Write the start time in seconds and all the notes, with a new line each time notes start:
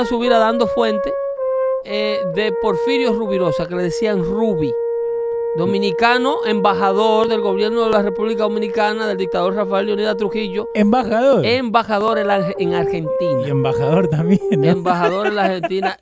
0.00 A#4
0.23 C5
0.46 C#5
1.36 C5
1.87 C#5
2.33 A#4
3.24 C5
3.72 A#4
12.09 D5
12.55 G4
13.03 C5
13.48 A#4
14.19 G#4
14.39 G4